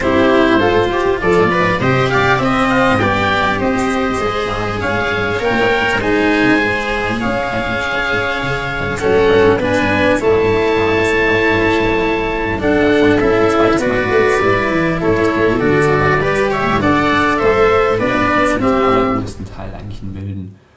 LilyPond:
<<
  \new Staff \with { instrumentName = "oboe" } { \time 4/4 \tempo 4 = 100 c''2 d''4 dis''8 f''8 | e''8 f''8 g''4 dis''2 | f''4 g''4 gis''2 | f''2. fis''4 |
gis''4 a''2.~ | a''4 fis''4 e''4 d''4~ | d''4 cis''4 d''4. e''8 | fis''4 e''4 d''4 e''4 | }
  \new Staff \with { instrumentName = "viola" } { \time 4/4 g'4 a'8 g'8 a'8 b'8 c''8 d''8 | dis''4 d''4 c''2 | cis''2 c''2 | cis''2. a'4 |
b'4 cis''2.~ | cis''4 a'2 b'4~ | b'4 a'2 b'8 cis''8 | d''4 c''4 b'4 g'4 | }
  \new Staff \with { instrumentName = "cello" } { \time 4/4 e'4 f'2 g'4 | c'4 g'2 gis'4~ | gis'4 ais'4 dis'4 gis'4~ | gis'2. cis'4 |
d'4 e'2.~ | e'4 d'4 e'4 fis'4 | e'2 fis'4 g'4 | a'2 d'4 c'4 | }
  \new Staff \with { instrumentName = "tuba" } { \time 4/4 c'4 f'4 f4 c4 | c'4 b4 c'4 gis4 | cis'4 ais4 gis2 | cis'2 cis4 fis4 |
b4 a2.~ | a4 d'4 cis'4 b8 a8 | g8 e8 a4 d4 g4 | d'4 a4 b4 c'4 | }
>>